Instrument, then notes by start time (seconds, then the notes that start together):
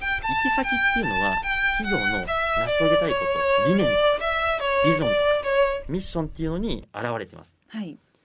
violin
0.00 G5
0.22 A5
0.63 G5
1.03 A5
1.43 G5
1.83 F#5
2.27 E5
2.66 D5
3.08 C#5
3.79 D5
4.20 E5
4.59 C#5
5.01 D5
5.43 C#5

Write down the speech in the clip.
行き先っていうのは企業の成し遂げたいこと理念とかビジョンとかミッションっていうのに現れていますはい。